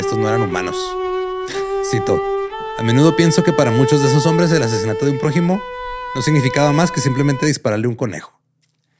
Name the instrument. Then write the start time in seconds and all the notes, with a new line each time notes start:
violin
0.00 G4
0.50 F#4
1.52 G4
2.50 A4
5.52 B4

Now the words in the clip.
estos no eran humanos. Cito: A menudo pienso que para muchos de esos hombres el asesinato de un prójimo no significaba más que simplemente dispararle un conejo.